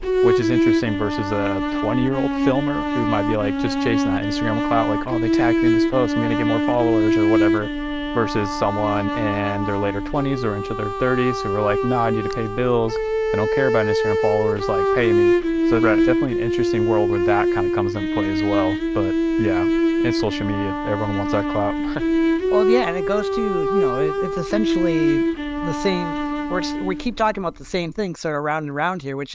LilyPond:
\new Staff \with { instrumentName = "viola" } { \time 4/4 \tempo 4 = 71 fis'8 e'8 d'4. cis'8 d'4 | cis'4 d'4 e'4 d'4 | e'4 d'2. | g'2.~ g'16 a'8.~ |
a'4~ a'16 g'8 f'8 e'4 f'8.~ | f'4~ f'16 dis'4 e'4.~ e'16 | d'2 e'8 fis'8 g'4~ | g'4 e'4 d'2 | }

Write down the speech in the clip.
Which is interesting versus a twenty year old filmer who might be like just chasing that Instagram clout, like, oh, they tagged me in this post, I'm gonna get more followers or whatever, versus someone in their later twenties or into their thirties who are like, nah, I need to pay bills. I don't care about Instagram followers, like pay me. So it's Right. definitely an interesting world where that kind of comes into play as well. But yeah, it's social media. Everyone wants that clout. Well, yeah, and it goes to you know it, it's essentially the same. We're, we keep talking about the same thing sort of round and round here, which